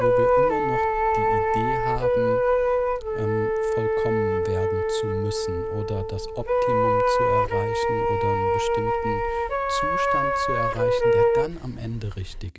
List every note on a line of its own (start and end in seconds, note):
0.00 0.49 B4
0.49 1.99 A4
2.00 2.99 B4
2.99 6.46 A4
6.46 7.46 B4
7.49 9.49 A#4
9.49 10.74 C#5
10.77 10.99 B4
10.99 11.49 A#4